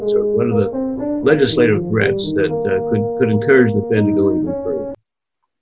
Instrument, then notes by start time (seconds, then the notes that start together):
tuba
0.00 G#3
0.50 A#3
0.72 C4
0.98 D4
1.25 A#3
1.48 D#3
1.73 F3
1.99 G3
2.23 D#3
2.48 A#3
3.95 D#4
4.45 C#4